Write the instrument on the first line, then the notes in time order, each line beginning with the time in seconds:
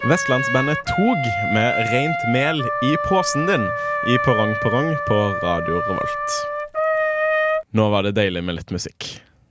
trumpet
0.00 C#5
0.86 F5
2.58 D5
6.74 D#5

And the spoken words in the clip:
Vestlandsbandet Tog med Rent mel i posen din i Perrong Perrong på Radio Revolt. Nå var det deilig med litt musikk.